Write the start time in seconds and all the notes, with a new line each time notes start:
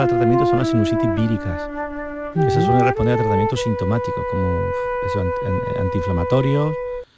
0.00 F4
0.59 E4
1.17 D4
2.35 G4
2.94 A4
3.53 B4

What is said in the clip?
al tratamiento son las sinusitis víricas esas suelen responder a tratamientos sintomáticos como antiinflamatorios,